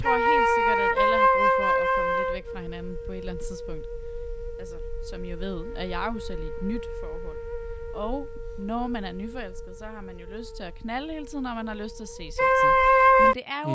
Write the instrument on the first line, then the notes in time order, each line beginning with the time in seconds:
flute
0.03 A#4
0.95 C5
2.38 A#4
12.38 C5